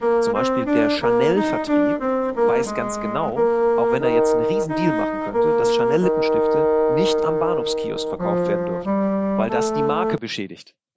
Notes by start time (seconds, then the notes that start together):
0.01 A#3
0.34 C4
0.65 D4
1.02 A#3
1.35 D#4
1.67 D4
1.99 C4
2.35 A#3
2.65 G#3
3.35 A#3
3.99 D#3
4.68 D#4
5.32 A#3
6.00 D#3
8.18 F3
8.84 G3
9.48 A3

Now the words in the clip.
Zum Beispiel der Chanel-Vertrieb weiß ganz genau, auch wenn er jetzt einen riesen Deal machen könnte, dass Chanel-Lippenstifte nicht am Bahnhofskiosk verkauft werden dürfen, weil das die Marke beschädigt.